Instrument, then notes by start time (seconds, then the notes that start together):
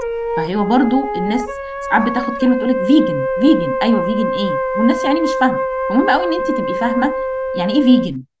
flute
0.00 A#4
0.52 G#4
1.46 C#5
2.39 C5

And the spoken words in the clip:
فهو برضو الناس ساعات بتاخد كلمة تقول لك vegan vegan أيوه vegan إيه والناس يعني مش فاهمة. المهم قوي إن انت تبقي فاهمة يعني إيه vegan